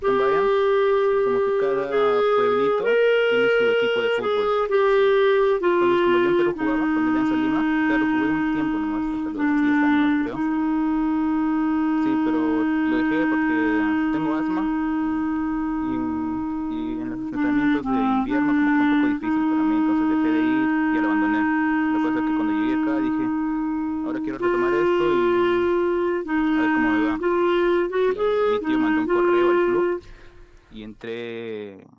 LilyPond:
\new Staff \with { instrumentName = "clarinet" } { \time 4/4 \tempo 4 = 64 g'2 gis'4 ais'4~ | ais'8 gis'8 g'4 f'4 dis'4~ | dis'2 d'4 dis'4~ | dis'1~ |
dis'2~ dis'8 d'8 c'8 d'8~ | d'8 dis'2.~ dis'8~ | dis'2 f'2 | dis'4 f'8. fis'16 gis'8 dis'8 f'4 | }